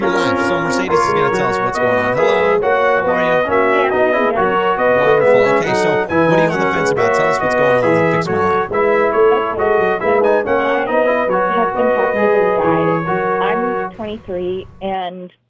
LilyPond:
<<
  \new Staff \with { instrumentName = "trumpet" } { \time 4/4 \tempo 4 = 138 ais'2 cis''2 | dis''4 e''4 fis''4 dis''4 | e''4 dis''4 cis''4 dis''4 | e''4 fis''4 gis''4 fis''4 |
e''4 dis''4 e''4 cis''4 | e''4 cis''4 dis''4 e''8 gis''8 | fis''4 dis''4 cis''4 dis''4~ | dis''4 cis''2. | }
  \new Staff \with { instrumentName = "horn" } { \time 4/4 f'2 ais'2 | b'2 cis''4 b'4 | fis'4. gis'8 ais'4 b'4~ | b'4 a'4 b'4 ais'8 b'8 |
cis''4 b'2 a'4 | b'4 a'2 b'4 | cis''4 b'4. ais'8 b'4~ | b'2 ais'2 | }
  \new Staff \with { instrumentName = "trombone" } { \time 4/4 cis'2 f'4 fis'4~ | fis'4 gis'4 fis'2 | cis'4 dis'8 e'8 fis'2 | b8 cis'8 dis'4 e'8 dis'8 cis'4 |
fis'2 gis'4 fis'4 | e'2 fis'4 e'8 dis'8 | cis'4 dis'8 e'8 fis'2 | gis'2 fis'2 | }
  \new Staff \with { instrumentName = "tuba" } { \time 4/4 ais8 c'8 cis'8 c'8 ais8 gis8 fis4 | b4 ais8 gis8 ais4 b4 | ais4 b4 fis4 b8 a8 | gis4 fis4 e4 fis8 gis8 |
ais4 b4 e4 fis4 | gis4 a4 gis8 fis8 gis4 | ais4 b4 fis4 b8 ais8 | gis8 fis8 e4 fis2 | }
>>